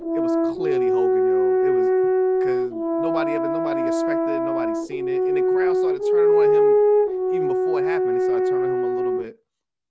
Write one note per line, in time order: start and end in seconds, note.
0.00 0.55 E4
0.55 2.70 F#4
2.70 4.88 E4
4.90 5.99 F#4
5.99 7.07 G#4
7.07 9.25 F#4